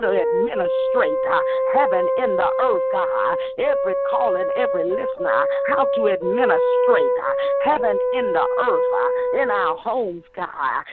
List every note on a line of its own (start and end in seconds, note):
0.00 0.52 A#4
0.52 3.61 C5
3.61 4.89 C#5
4.89 5.15 C5
5.17 6.20 C#5
6.21 7.22 B4
7.22 7.74 C#5
7.76 9.83 B4